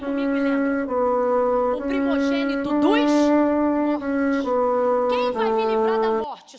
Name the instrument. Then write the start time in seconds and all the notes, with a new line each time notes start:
bassoon
0.00 C#4
0.87 B3
1.77 C#4
2.66 D4
3.99 C#4
4.43 B3
5.33 A3